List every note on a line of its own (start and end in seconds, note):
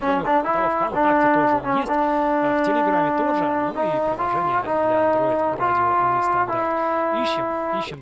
0.00 0.24 C#4
0.26 0.44 D4
0.44 0.91 E4
0.94 1.63 D4
1.63 1.86 C#4
1.88 3.74 D4
3.74 4.18 D#4
4.18 4.64 F4
4.65 5.58 D#4
5.59 6.48 F4
6.48 7.87 E4